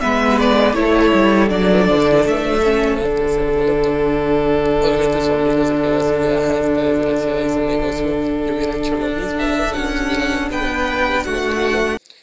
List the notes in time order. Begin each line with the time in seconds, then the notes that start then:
0.00 G#3 B3 B4 E5
0.39 D5
0.73 A3 E4 A4 C#5
1.13 G3
1.48 F#3 D4 D5
1.88 D3
2.25 A3 E5
2.63 C#4
3.01 D3 D4 F#5
9.00 D4
9.38 E5
9.73 C#4 F#5
10.50 B3 B4 G5
11.24 A3 F#4 F#5